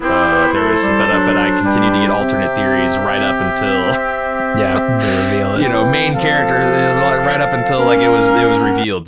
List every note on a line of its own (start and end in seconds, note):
0.00 0.27 C4
0.00 1.08 E4
0.00 0.54 G4
0.00 1.65 C5
0.29 0.56 B3
0.54 0.81 A3
0.54 1.63 A4
0.81 1.08 G3
1.09 1.63 F#3
1.09 2.16 D4
1.63 2.16 G3
1.63 6.14 G4
1.63 2.19 B4
2.16 3.80 C3
2.16 7.75 C4
2.16 5.59 E5
3.82 5.59 C4
5.59 6.14 E3
5.59 6.12 G5
6.12 7.75 F3
6.12 7.76 A4
6.12 8.58 F5
7.75 8.84 A#3
7.75 8.84 C#4
7.75 8.84 A#4
8.59 8.84 F#5